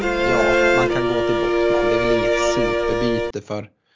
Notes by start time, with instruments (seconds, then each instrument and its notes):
0.00 cello A3, viola F4, violin C5 F5
0.89 cello A#3, violin A#4 D5